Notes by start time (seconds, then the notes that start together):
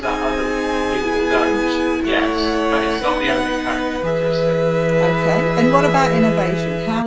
0.00 C4 D#4 G#4 G#5
0.99 B3 E4
2.03 A3 C#5 F#5
3.00 B3 D#4 B4
4.02 E3 G#4 E5